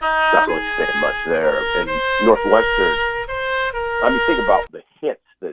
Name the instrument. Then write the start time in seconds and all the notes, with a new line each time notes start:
oboe
0.01 D#4
0.47 G#4
1.41 A#4
1.86 C5
2.34 A#4
3.27 C5
3.73 A#4